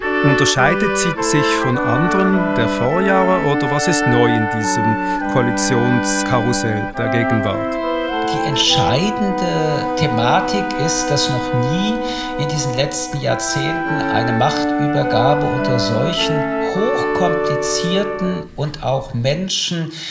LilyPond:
<<
  \new Staff \with { instrumentName = "flute" } { \time 4/4 \tempo 4 = 104 d''2 c''4 d''4 | e''2 fis''2 | a''4 g''2. | e''2 fis''8 g''16 a''16 g''8 fis''8~ |
fis''1~ | fis''2. g''4~ | g''4 fis''2 e''4~ | e''4 d''2. | }
  \new Staff \with { instrumentName = "oboe" } { \time 4/4 a'4 b'4 a'8. g'16 fis'4 | b'4 a'2.~ | a'4 b'2. | g'4 c''2 b'4~ |
b'1~ | b'1 | a'2 b'2 | a'1 | }
  \new Staff \with { instrumentName = "clarinet" } { \time 4/4 fis'4 g'4 e'4 d'4~ | d'4 cis'4 d'2~ | d'1 | c'4 e'2. |
dis'1~ | dis'2. e'4~ | e'4 d'2. | cis'4 fis'2. | }
  \new Staff \with { instrumentName = "bassoon" } { \time 4/4 d'4 g4 a4 b8 a8 | g4 a4 d'2 | fis4 g2. | c4 c'8 b8 a4 b4~ |
b1~ | b2. e'4 | cis'4 d'4 b4 g4 | a4 d2. | }
>>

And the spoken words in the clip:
Unterscheidet sie sich von anderen der Vorjahre oder was ist neu in diesem Koalitionskarussell der Gegenwart? Die entscheidende Thematik ist, dass noch nie in diesen letzten Jahrzehnten eine Machtübergabe unter solchen hochkomplizierten und auch Menschen